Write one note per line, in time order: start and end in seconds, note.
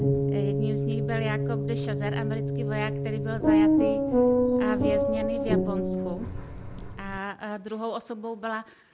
0.00 3.41 C#3
3.43 3.77 D#4
3.77 4.11 C#4
4.11 4.79 B3
4.80 5.48 C#4
5.49 6.17 F#3